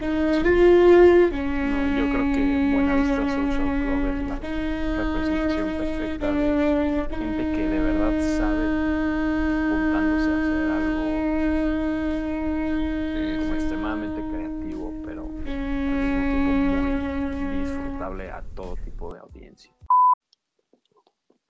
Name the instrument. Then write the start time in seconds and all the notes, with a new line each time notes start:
viola
0.00 D#4
0.44 F4
1.31 C#4
4.42 D#4
6.19 D4
7.10 D#4
15.44 C#4